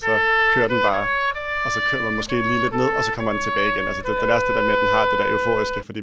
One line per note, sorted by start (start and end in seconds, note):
0.02 0.68 A4
0.68 0.91 B4
0.92 1.34 C#5
1.34 2.24 D5
2.28 2.71 C#5
2.71 3.16 A4
3.18 4.04 C#5
4.04 5.83 B4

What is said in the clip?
så kører den bare, og så kører man måske lige lidt ned, og så kommer den tilbage igen. Altså det, ja. det er det der med, at den har det der euforiske, fordi